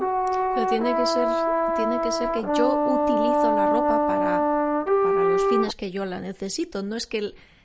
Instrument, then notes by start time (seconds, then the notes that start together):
trombone
0.00 F#4
0.80 E4
2.43 D4
4.86 G4